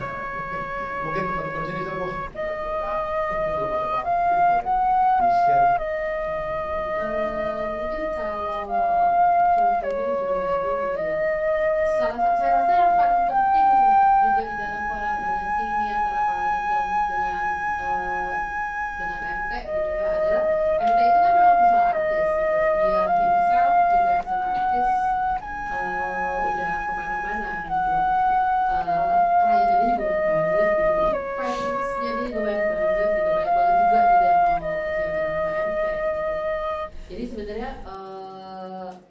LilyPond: \new Staff \with { instrumentName = "flute" } { \time 4/4 \tempo 4 = 52 cis''2 dis''4. f''8 | fis''8 f''8 dis''2~ dis''8 f''8~ | f''8 cis''4 dis''4 f''4 g''8~ | g''8 gis''2.~ gis''8~ |
gis''4 dis''4 f''4 dis''4 | f''4 fis''4 gis''2 | fis''4 f''4 dis''4 cis''4 | dis''4 f''4 dis''2 | }